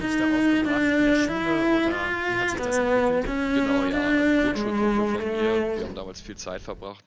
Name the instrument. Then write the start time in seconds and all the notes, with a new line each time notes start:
cello
0.00 D#4
0.64 D4
1.27 E4
1.91 F4
2.58 B3
3.26 C#4
3.91 D4
4.54 G#3
5.19 A3